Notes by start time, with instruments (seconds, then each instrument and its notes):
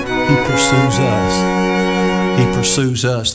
0.00 cello B2, saxophone D#4, violin B4 F#5
0.47 cello C#3, saxophone C#4, violin F5
0.89 cello F#3, violin A#4 F#5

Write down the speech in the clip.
He pursues us. He pursues us.